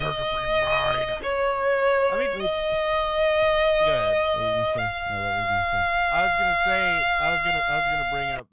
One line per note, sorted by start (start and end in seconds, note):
0.00 1.20 D#5
1.23 2.39 C#5
2.39 4.77 D#5
4.77 8.37 F5